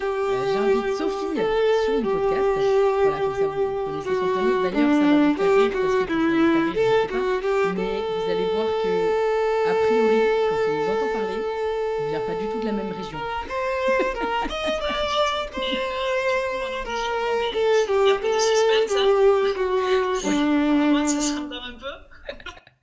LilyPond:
\new Staff \with { instrumentName = "violin" } { \time 4/4 \tempo 4 = 89 g'2 a'4 g'4~ | g'2 fis'4 d'4 | g'8 fis'8 e'4 a'8 fis'8 g'8 a'8~ | a'1~ |
a'2.~ a'8 ais'8 | c''4 ais'8 dis''8 d''4 c''4~ | c''4 ais'4 a'8 g'8 a'4 | g'4 fis'4 d'2 | }